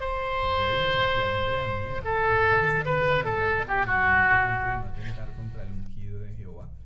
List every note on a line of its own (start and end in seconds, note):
0.00 2.01 C5
2.04 2.85 A4
2.85 3.24 B4
3.24 3.65 A4
3.68 3.86 G4
3.86 4.87 F#4